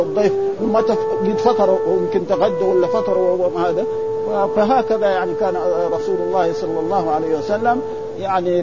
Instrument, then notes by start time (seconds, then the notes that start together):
horn
0.00 G4
0.56 A4
2.25 B4
3.42 A4